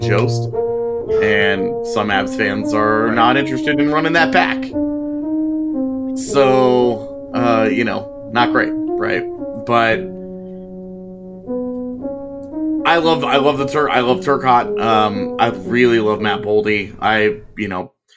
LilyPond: \new Staff \with { instrumentName = "tuba" } { \time 4/4 \tempo 4 = 115 ais,4 ais4 a4 ais4 | c'4 d'4 dis'4 d'4 | c'4 d'4 dis'4 c'4 | gis4 cis'4 c'4 cis'4 |
dis'4 f'4 cis'4 fis4~ | fis2 b4 cis'4 | dis'8 cis'8 b4 cis'4 fis4 | gis8 ais8 b4 fis4 gis4 | }